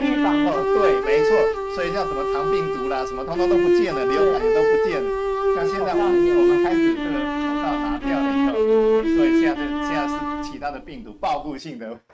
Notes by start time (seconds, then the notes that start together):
0.00 D4
0.52 G4
1.02 A4
1.53 G4
3.35 F4
3.90 G4
4.39 A4
4.89 G4
5.92 F4
6.69 E4
6.95 D4
8.01 C#4
8.53 A3
9.03 E4
9.55 D4